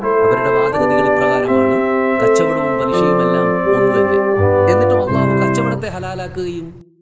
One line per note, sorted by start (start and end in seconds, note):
0.00 0.74 A3
0.00 0.70 E4
0.00 0.74 A4
0.00 0.73 C5
0.70 1.42 D4
0.70 2.20 G4
0.70 1.45 D5
0.77 1.48 B3
1.47 4.36 C4
1.47 2.18 C4
1.47 2.91 E5
2.18 2.91 A3
2.18 3.63 A4
2.91 3.64 F3
2.91 5.06 D5
3.63 4.36 G3
3.63 4.69 G4
4.36 5.08 G2
4.36 5.09 B3
4.69 5.05 F4
5.06 5.81 C3
5.06 5.81 G3
5.06 5.78 E4
5.06 5.78 C5